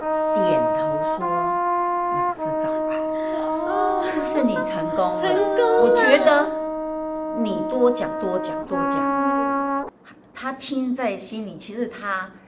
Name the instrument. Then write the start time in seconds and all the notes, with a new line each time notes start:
trombone
0.00 D#4
1.19 F4
2.36 D#4
8.67 C#4